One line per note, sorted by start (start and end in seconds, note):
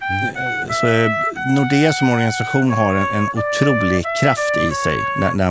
0.00 0.33 G5
0.34 0.67 F#5
0.68 1.35 E5
1.35 2.68 F#5
2.68 3.34 C#5
3.36 4.02 D5
4.03 4.36 E5
4.36 4.70 D5
4.70 5.36 C#5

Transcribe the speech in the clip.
Mm. Så, eh, Nordea som organisation har en, en otrolig kraft i sig när, när,